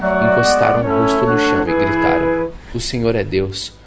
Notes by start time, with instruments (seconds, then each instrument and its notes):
0.00 bassoon F#3, clarinet A3, oboe F#4, flute D5
0.41 bassoon G#3, clarinet B3
0.81 bassoon A3, clarinet C#4, flute C#5
0.88 oboe E4
1.26 clarinet D4, oboe F#4
1.65 bassoon E3, clarinet E4, oboe G#4, flute B4